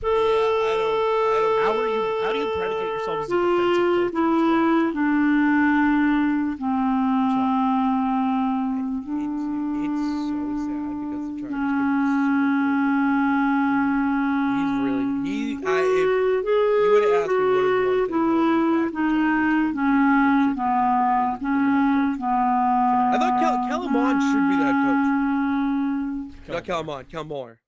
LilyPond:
\new Staff \with { instrumentName = "clarinet" } { \time 4/4 \tempo 4 = 73 a'1 | f'4 e'4 d'2 | c'2. d'4~ | d'2 cis'2~ |
cis'2. fis'4 | gis'4 fis'4 e'4 dis'4 | cis'4 b4 cis'4 b4~ | b4 cis'2. | }